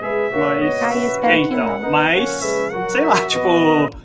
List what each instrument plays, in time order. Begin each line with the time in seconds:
0.00 tuba G#3, trombone G#4, horn B4, trumpet E5
0.31 tuba A#3, trombone F#4, horn C#5
0.61 tuba B3, trumpet D#5
0.90 tuba C#4, horn B4, trumpet E5
1.21 tuba D#4, trumpet F#5
1.50 tuba C#4, trombone E4, horn A#4
1.82 tuba B3, trombone D#4, horn B4
2.13 tuba A#3, trombone C#4, horn C#5
2.40 tuba G#3, horn B4, trumpet E5
2.70 tuba F#3, trombone F#4, horn A#4, trumpet F#5
3.02 trumpet E5
3.30 tuba B3, horn B4, trumpet D#5
3.62 horn A#4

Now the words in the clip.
Mas. Ai, eu espero é, que então. não. Mas, sei lá, tipo.